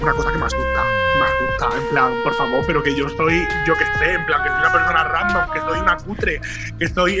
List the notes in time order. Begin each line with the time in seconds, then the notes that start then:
0.00 A#4
0.51 C5
1.60 A#4
3.26 G#4
4.36 F#4
5.19 F4
5.46 D#4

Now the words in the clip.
una cosa que me asusta, me asusta, en plan, por favor, pero que yo soy, yo que sé, en plan, que soy una persona random, que soy una cutre, que soy,